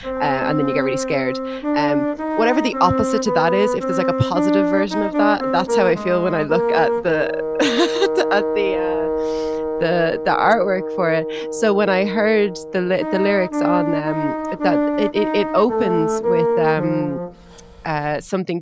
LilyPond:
\new Staff \with { instrumentName = "bassoon" } { \time 4/4 \tempo 4 = 111 c'2. d'4 | dis'4 c'4 b4 c'4 | d'4 dis'8 d'8 c'8 ais8 gis4 | ais4 dis2.~ |
dis1~ | dis1 | dis'4 d'4 dis'4 d'4 | dis'4 a4 ais4 f4 | }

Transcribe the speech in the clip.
uh, and then you get really scared. Um, whatever the opposite to that is, if there's like a positive version of that, that's how I feel when I look at the at the uh, the the artwork for it. So when I heard the li- the lyrics on um that it it, it opens with um uh, something